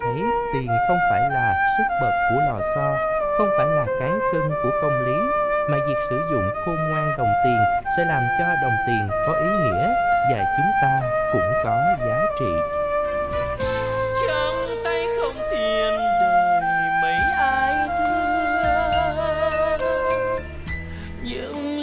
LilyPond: \new Staff \with { instrumentName = "flute" } { \time 4/4 \tempo 4 = 94 ais'4 f''4 g''4 f''4 | dis''4 d''4 c''4 d''4~ | d''2~ d''16 dis''4 f''8.~ | f''16 g''2 dis''4 f''8.~ |
f''16 g''4 dis''4 f''8 dis''8 d''8.~ | d''4~ d''16 c''4.~ c''16 ais'4 | dis''4 f''4 g''2 | f''2 dis''4 c''4 | }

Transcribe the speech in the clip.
thấy tiền không phải là sức bật của lò xo, không phải là cán cân của công lý, mà việc sử dụng khôn ngoan đồng tiền sẽ làm cho đồng tiền có ý nghĩa và chúng ta cũng có giá trị. Trong tay không tiền đời mấy ai thương, những